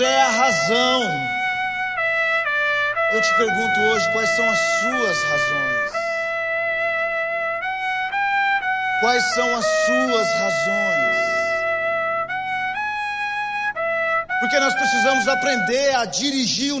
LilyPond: \new Staff \with { instrumentName = "trumpet" } { \time 4/4 \tempo 4 = 122 e''2 fis''2 | e''4 d''4 e''4 fis''4 | e''2 d''2 | e''2.~ e''8 fis''8~ |
fis''8 g''4 fis''4. e''8 dis''8~ | dis''8 e''2.~ e''8~ | e''4 fis''4 gis''2 | e''4 fis''4 g''4 fis''4 | }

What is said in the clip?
é a razão. Eu te pergunto hoje, quais são as suas razões? Quais são as suas razões? Porque nós precisamos aprender a dirigir o